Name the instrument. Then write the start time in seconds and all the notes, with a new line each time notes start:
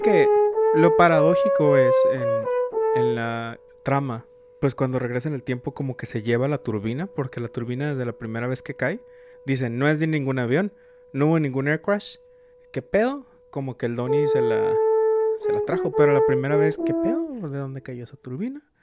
horn
0.00 G#4
0.53 A4
1.09 C#5
1.62 C5
2.17 C#5
2.44 B4
2.72 A4
3.21 B4
14.06 A4
15.41 G#4
15.70 F#4
15.93 A4
16.48 G#4
16.77 E4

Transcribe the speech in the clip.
que lo paradójico es en, en la trama, pues cuando regresa en el tiempo como que se lleva la turbina, porque la turbina desde la primera vez que cae, dicen, no es de ningún avión, no hubo ningún air crash. ¿Qué pedo? Como que el Donnie se la, se la trajo, pero la primera vez, ¿qué pedo? ¿De dónde cayó esa turbina?